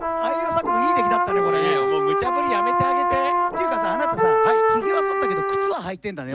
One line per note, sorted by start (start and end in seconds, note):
0.00 0.64 E4
0.66 1.28 F4
1.28 2.24 G4
2.24 3.52 F4
3.53 4.17 E4
4.17 4.81 A4
4.81 5.72 G4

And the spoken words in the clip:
あいう作文いい出来だったねこれね。もう無茶ぶりやめてあげて。っていうかさあなたさ、はい。ひげは剃ったけど靴は履いてんだね。